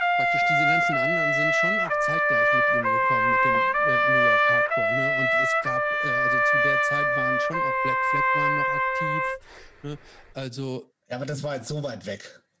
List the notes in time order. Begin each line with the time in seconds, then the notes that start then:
0.00 F5
0.92 E5
1.89 D5
2.83 C5
3.73 D5
4.70 E5
5.64 D5
7.52 C5